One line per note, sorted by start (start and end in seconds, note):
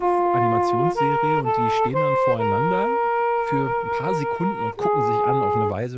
0.00 0.94 F4
0.94 1.42 A#4
1.42 1.90 A4
1.92 2.37 C5
2.37 4.75 A#4
4.77 5.72 G#4